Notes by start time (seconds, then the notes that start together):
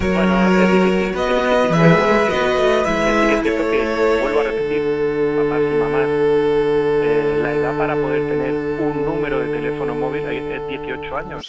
0.00 F#3 F#4 A#4 C#5
1.13 B3 B4 D#5
1.70 E3 G#4 E5
1.98 G#3
2.28 B3 F#4 D#5
2.56 A3
2.84 G#3 E4 E5
3.42 A3 A4 C#5
4.57 D3 D4 F#5